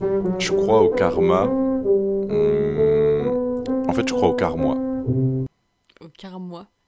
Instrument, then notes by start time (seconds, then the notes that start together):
tuba
0.00 G3
0.23 F#3
0.49 G3
0.67 A3
0.91 B3
1.14 G3
1.41 C4
1.83 G3
2.28 G#3
2.76 A3
3.19 B3
3.66 C4
4.11 B3
4.58 C4
5.06 C3